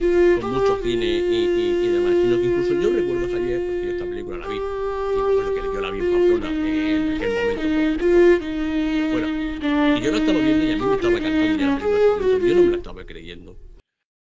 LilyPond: \new Staff \with { instrumentName = "viola" } { \time 4/4 \tempo 4 = 150 f'4 g'4 f'2~ | f'1~ | f'2. g'4~ | g'2. f'4 |
dis'2 ais'4 dis'4 | f'4 dis'2. | d'4 dis'2 g'8 f'8 | dis'4 cis'8 gis'4 fis'8 f'4 | }